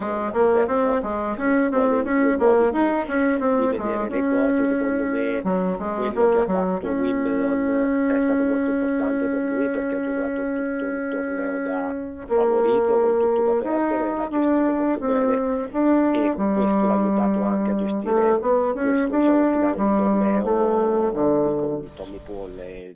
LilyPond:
\new Staff \with { instrumentName = "bassoon" } { \time 4/4 \tempo 4 = 88 gis8 ais8 c'8 gis8 cis'8 c'8 cis'8 ais8 | dis'8 cis'8 c'8 gis8 cis'2 | fis8 gis8 ais8 fis8 cis'2~ | cis'1~ |
cis'2 ais2 | dis'4 d'4 c'4 d'4 | g2~ g8 a8 b8 cis'8 | d'4 g4 a4 d4 | }